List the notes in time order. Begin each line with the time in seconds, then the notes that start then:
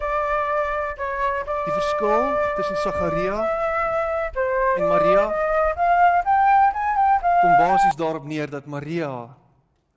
0.00 D5
0.97 C#5
1.46 D5
3.34 E5
4.35 C5
4.78 D5
5.26 D#5
5.75 F5
6.24 G5
6.73 G#5
6.96 G5
7.22 F5
7.67 G5